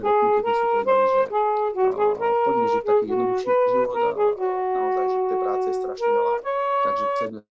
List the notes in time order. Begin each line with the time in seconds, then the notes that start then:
0.02 G#4
0.42 A#4
0.85 C5
1.29 G#4
1.72 F#4
1.95 G#4
2.19 A#4
2.83 G#4
3.05 F#4
3.44 B4
3.92 A#4
4.14 G#4
4.35 F#4
5.97 A#4
6.42 C#5